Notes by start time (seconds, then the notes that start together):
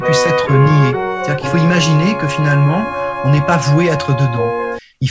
0.00 B3 F#4 B4 D#5
0.46 G#3 F4 G#4 C#5
0.91 F#3 F#4 A#4 F#5
1.19 C5
1.41 C#3 F4 C#5 G#5
2.83 C#4
4.35 A#3
4.57 C5